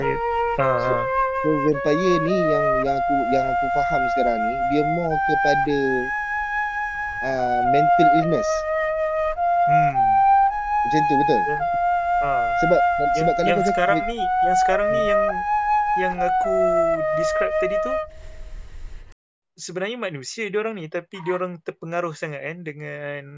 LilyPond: \new Staff \with { instrumentName = "flute" } { \time 4/4 \tempo 4 = 106 ais'4 c''2 cis''4 | dis''4 f''2.~ | f''4 g''4 gis''2~ | gis''4 fis''8 f''4 dis''4.~ |
dis''8 f''4 g''4 gis''4.~ | gis''8 f''2.~ f''8~ | f''4 fis''4 dis''4 gis''4~ | gis''8 fis''8 e''4 dis''2 | }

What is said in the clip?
Vampire. Uh, so, So vampire ni yang yang aku yang aku faham sekarang ni dia more kepada uh, mental illness. Hmm. Macam tu betul? Uh, sebab yang, sebab kalau yang sekarang cakap, ni yang sekarang ni hmm. yang yang aku describe tadi tu sebenarnya manusia dia orang ni tapi dia orang terpengaruh sangat kan dengan